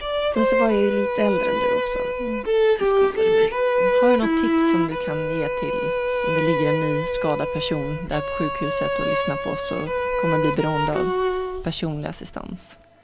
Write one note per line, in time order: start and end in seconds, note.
0.00 0.34 D5
0.34 0.68 C5
0.68 2.44 B4
2.45 2.79 A4
2.79 3.14 G4
3.16 3.51 A4
3.51 4.22 B4
4.22 4.90 E4
4.90 8.07 B4
8.11 9.86 C#5
9.86 10.57 B4
10.57 10.92 A#4
10.93 11.63 F#4